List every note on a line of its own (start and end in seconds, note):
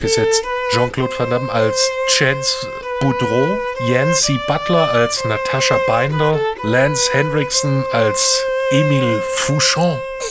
0.02 0.43 A4
0.43 0.89 B4
0.96 2.82 C5
2.82 3.75 B4
3.75 4.22 C5
4.22 5.16 D5
5.16 6.09 C5
6.11 6.32 B4
6.32 6.56 A4
6.58 7.51 B4
7.51 10.30 C5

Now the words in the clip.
gesetzt. Jean-Claude Van Damme als Chance Boudreau, Yancy Butler als Natascha Binder, Lance Hendrickson als Emil Fouchon,